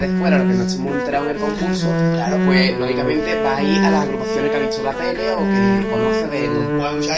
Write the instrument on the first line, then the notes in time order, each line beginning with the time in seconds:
cello
0.00 F#3
0.89 B3
1.14 A#3
1.35 G#3
1.59 F#3
1.79 E3
2.25 F#3
2.69 B2
3.14 A3
3.57 G3
4.02 A3
4.93 B3
5.16 A3
5.37 G3
5.81 A3
6.25 D3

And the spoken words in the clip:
de fuera, lo que no estamos enterados en el concurso, Claro. pues lógicamente va a ir a las agrupaciones que ha visto en la tele o que conoce del... Pues hay mucha